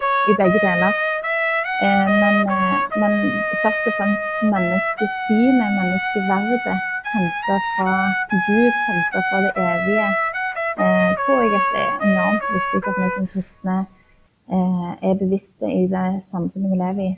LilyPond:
\new Staff \with { instrumentName = "trumpet" } { \time 4/4 \tempo 4 = 145 cis''4 dis''2 e''4 | fis''4 dis''4 cis''4 dis''4~ | dis''2. e''4 | fis''1~ |
fis''4 gis''4 ais''4 fis''4 | gis''2 fis''4 e''4~ | e''4 fis''8 e''8 dis''4 cis''4~ | cis''4 dis''4 cis''4 b'4 | }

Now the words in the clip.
i begge deler. Eh, men, eh, men, først og fremst menneskesynet, menneskeverdet, henta fra Gud, henta fra det evige, eh, tror jeg at det er enormt viktig at vi som kristne er bevisste i det samfunnet vi lever i.